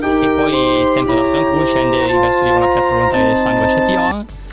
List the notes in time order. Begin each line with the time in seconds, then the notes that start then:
0.00 D#4 G4 A#4 G5
0.50 C5 C6
1.06 E4 C#5 A#5
1.56 C5
2.08 F4 A5
2.61 A#5
3.12 C4 D#4 A5